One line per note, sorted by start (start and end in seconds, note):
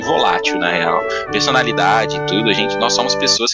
0.00 0.43 C#4
0.00 0.43 E4
0.00 0.65 A4
0.00 0.42 A5
0.43 0.64 D4
0.43 0.62 D4
0.43 0.86 F#5
0.62 0.84 F#3
0.62 1.05 A4
0.62 0.84 D5
0.84 1.26 A3
0.84 1.26 C#5
0.84 1.26 E5
1.07 1.27 G4
1.26 2.54 D3
1.26 1.69 F#4
1.26 2.53 A4
1.26 2.11 D5
1.70 3.38 D4
2.12 2.53 F#5
2.53 3.38 G3
2.53 3.37 B4
2.53 2.96 G5
2.96 3.38 D5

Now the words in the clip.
volátil, na real. Personalidade e tudo, a gente, nós somos pessoas